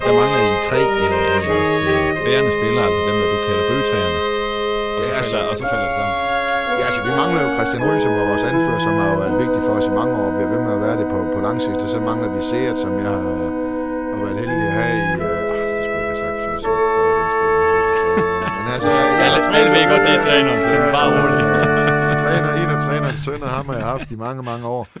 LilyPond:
<<
  \new Staff \with { instrumentName = "trumpet" } { \time 4/4 \tempo 4 = 83 dis''1~ | dis''2.~ dis''8. f''16~ | f''4.~ f''16 fis''4 gis''4~ gis''16~ | gis''8. fis''2.~ fis''16~ |
fis''1 | gis''4 e''2 cis''4~ | cis''2 d''8 e''8 f''4 | e''4 d''2. | }
  \new Staff \with { instrumentName = "oboe" } { \time 4/4 c''4 ais'8 c''8 cis''4 c''4~ | c''2.~ c''8. cis''16~ | cis''2~ cis''8. b'4~ b'16~ | b'1~ |
b'1~ | b'2. a'4~ | a'2 g'4 a'4~ | a'8 g'8 fis'2. | }
  \new Staff \with { instrumentName = "saxophone" } { \time 4/4 gis'4 ais'4 gis'8 g'8 gis'4~ | gis'1~ | gis'4.~ gis'16 cis'4 dis'4 e'16~ | e'8. dis'2.~ dis'16~ |
dis'1 | e'1~ | e'2 d'2 | cis'4 a2. | }
  \new Staff \with { instrumentName = "tuba" } { \time 4/4 gis4 g4 dis4 gis4~ | gis2.~ gis8. cis'16~ | cis'4~ cis'16 b8 ais4 gis4 e16~ | e8. b2.~ b16~ |
b1 | e4 gis2 a4~ | a2 ais4 a8 g8 | a4 d2. | }
>>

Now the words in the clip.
der mangler I tre øh, af jeres øh, bærende spillere, altså dem, der du kalder bøgetræerne, og, så ja, falder, så, og så falder det sammen. Ja, altså vi mangler jo Christian Ry, som er vores anfører, som har jo været vigtig for os i mange år, og bliver ved med at være det på, på lang sigt. Og så mangler vi Seat, som jeg har har været heldig at have i... Øh, det skulle jeg ikke have sagt, så, så får jeg den stukken i hovedet til træning. Men altså, jeg alle, træner, alle ved godt, det er træneren, så øh, bare rolig. Øh, træner, en af trænerens sønner, ham har jeg haft i mange, mange år.